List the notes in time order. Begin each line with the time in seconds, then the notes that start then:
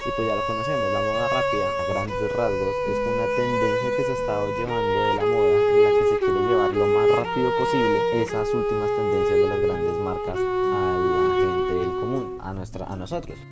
0.00 C#5
2.08 B4
4.68 A#4
5.20 G#4
6.21 F#4
6.73 G#4
7.24 A#4
8.29 G#4
10.33 F#4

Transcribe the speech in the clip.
Y pues ya lo conocemos, la moda rápida a grandes rasgos es una tendencia que se ha estado llevando de la moda en la que se quiere llevar lo más rápido posible esas últimas tendencias de las grandes marcas a la gente del común, a nuestra a nosotros.